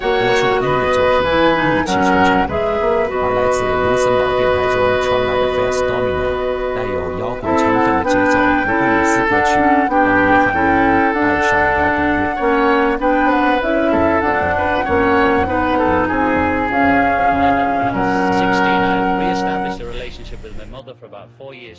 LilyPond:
<<
  \new Staff \with { instrumentName = "flute" } { \time 4/4 \tempo 4 = 97 fis''4 dis''4 gis''4 fis''4 | e''4 dis''2.~ | dis''1 | e''8 fis''8 g''2 fis''4 |
g''2 fis''2~ | fis''4 g''8 fis''8 e''4 fis''4~ | fis''2 gis''4 f''4~ | f''4 fis''2. | }
  \new Staff \with { instrumentName = "oboe" } { \time 4/4 cis''4 b'2 ais'4 | b'1~ | b'1 | a'4 b'4 a'2 |
g'4 a'2. | cis''4 b'4. a'4 b'8 | cis''4 b'8 a'8 gis'2~ | gis'4 ais'2. | }
  \new Staff \with { instrumentName = "clarinet" } { \time 4/4 fis'2 e'8 dis'8 cis'4 | gis'4 fis'2.~ | fis'1 | e'4 d'4 e'4 d'8 cis'8 |
d'4 e'4 d'2 | cis'4 d'4 e'4 d'4 | cis'4 dis'2 cis'4~ | cis'1 | }
  \new Staff \with { instrumentName = "bassoon" } { \time 4/4 ais4 b4 e4 fis4 | gis8 ais8 b2.~ | b1 | c'4 b4 cis'4 d'4 |
b4 cis'4 d'2 | ais4 b4 cis'4 d'4 | ais4 b4 c'4 cis'4 | cis4 fis2. | }
>>